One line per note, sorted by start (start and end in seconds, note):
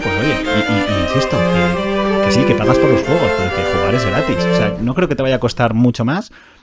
0.00 0.66 D#4
0.00 0.22 D#4
0.00 0.21 A#4
0.00 0.43 G5
0.21 0.43 C4
0.21 0.43 D#5
0.43 0.65 A3
0.43 0.64 C5
0.43 0.86 F5
0.64 0.87 B3
0.64 0.88 D4
0.64 1.08 D5
0.86 1.33 C4
0.86 1.08 D#4
0.86 1.29 D#5
1.08 1.30 G4
1.08 1.94 C5
1.29 1.75 F3
1.29 1.72 G#4
1.29 1.51 D5
1.53 1.75 F5
1.72 2.60 G3
1.72 2.37 G4
1.72 2.60 D5
1.94 2.05 B4
2.08 2.19 A4
2.19 2.62 B4
2.39 2.61 F4
2.60 3.02 C3
2.60 3.05 E4
2.60 3.04 G4
2.60 3.04 C5
3.02 3.45 A3
3.02 3.48 A4
3.02 3.48 C5
3.02 3.91 F5
3.48 3.93 B3
3.48 4.14 G4
3.48 4.12 D5
3.91 4.33 C4
3.91 4.34 E5
4.12 4.25 A4
4.12 4.77 C5
4.25 4.35 A#4
4.33 4.77 F3
4.33 4.79 A4
4.33 4.81 D5